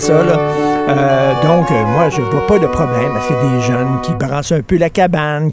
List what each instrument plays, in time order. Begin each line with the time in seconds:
0.00 tuba D3, trombone F#4, violin A4, flute D5
0.54 tuba D4, flute F#5
1.05 tuba C#4, violin D5, flute G#5
1.34 tuba B3
1.59 tuba C#4, trombone F4, violin C#5
1.85 violin B4
2.10 tuba F#3, trombone F#4, violin A#4, flute F#5
2.61 tuba B3, violin B4, flute D#5